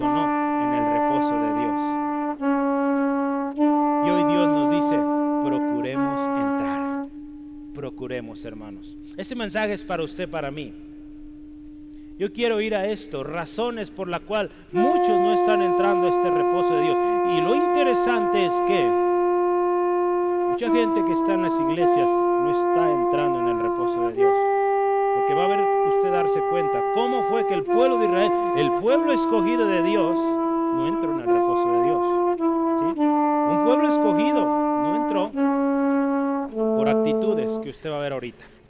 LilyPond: \new Staff \with { instrumentName = "saxophone" } { \time 4/4 \tempo 4 = 51 d'2 cis'4 d'4~ | d'4 cis'4 d'2~ | d'1~ | d'8 f'2.~ f'8~ |
f'4. e'4 f'4.~ | f'8 g'2. f'8~ | f'8 e'2 f'4 e'8 | d'2 cis'4 a4 | }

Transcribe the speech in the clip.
o no en el reposo de Dios. Y hoy Dios nos dice, procuremos entrar. Procuremos, hermanos. Ese mensaje es para usted, para mí. Yo quiero ir a esto, razones por la cual muchos no están entrando a este reposo de Dios. Y lo interesante es que mucha gente que está en las iglesias no está entrando en el reposo de Dios. Porque va a ver usted darse cuenta cómo fue que el pueblo de Israel, el pueblo escogido de Dios, no entró en el reposo de Dios. ¿Sí? Un pueblo escogido no entró por actitudes que usted va a ver ahorita.